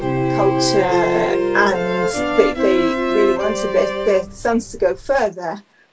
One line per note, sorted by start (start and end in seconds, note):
0.00 0.86 C3
0.00 0.86 E4
0.00 0.85 G4
0.00 1.69 C5
0.87 1.27 F3
0.87 1.70 F4
0.87 1.28 A4
1.27 1.69 G3
1.27 1.70 A#4
1.70 2.15 A3
1.70 2.12 A4
1.70 2.12 C5
1.70 2.54 F5
2.12 2.56 B3
2.12 2.55 D4
2.12 2.54 D5
2.54 3.38 C4
2.54 2.96 E4
2.54 4.27 C5
2.54 3.38 E5
2.96 3.38 F4
3.38 4.23 G3
3.38 4.24 G4
3.38 4.24 D5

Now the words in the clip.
culture. Uh, and they, they really wanted their, their sons to go further.